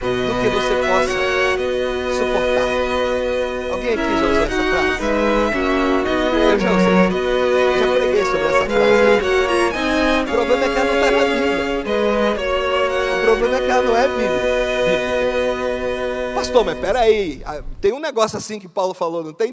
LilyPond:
<<
  \new Staff \with { instrumentName = "violin" } { \time 4/4 \tempo 4 = 114 dis''4. e''8 fis''4 dis''4~ | dis''2.~ dis''8 e''8~ | e''8 fis''4 e''2 dis''8~ | dis''8 cis''4 dis''2 cis''8~ |
cis''8 f''4 fis''8 ais''8 gis''4 f''8~ | f''2~ f''8 dis''4 cis''8~ | cis''8 fis''4 dis''2~ dis''8~ | dis''1 | }
  \new Staff \with { instrumentName = "violin" } { \time 4/4 b'2 cis''4 b'4~ | b'2.~ b'8 ais'8 | gis'8 fis'4 b'4 fis'4. | gis'8 ais'4 b'2 cis''8~ |
cis''8 b'4 cis''4 dis''4 cis''8~ | cis''2~ cis''8 b'4 cis''8~ | cis''4. b'2~ b'8~ | b'1 | }
  \new Staff \with { instrumentName = "viola" } { \time 4/4 fis'1~ | fis'2.~ fis'8 e'8~ | e'8 dis'2 cis'4 dis'8 | e'8 fis'2.~ fis'8~ |
fis'8 gis'4 fis'8 f'8 dis'4 gis'8~ | gis'2.~ gis'8 fis'8~ | fis'1~ | fis'1 | }
  \new Staff \with { instrumentName = "cello" } { \time 4/4 b,4 b4 ais4 b4~ | b2.~ b8 cis'8~ | cis'8 dis'4 gis4 ais4 b8~ | b8 fis4 b2 ais8~ |
ais8 gis4 ais4 c'4 cis'8~ | cis'2~ cis'8 gis4 ais8~ | ais4. b2~ b8~ | b1 | }
>>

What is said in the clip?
do que você possa suportar. Alguém aqui já usou essa frase? Eu já usei. Eu já preguei sobre essa frase ainda problema é que ela não está na Bíblia. O problema é que ela não é bíblica. bíblica. Pastor, mas peraí, tem um negócio assim que Paulo falou, não tem?